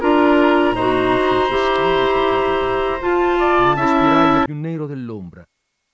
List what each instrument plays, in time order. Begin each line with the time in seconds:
0.00 bassoon D4, clarinet F4, oboe A#4, flute A#5
0.74 bassoon D#4, clarinet F#4, oboe C5
1.49 bassoon E4, clarinet G4
3.00 clarinet F4, bassoon F4, flute A5
3.39 oboe D5
3.76 bassoon C#4, clarinet E4, oboe E5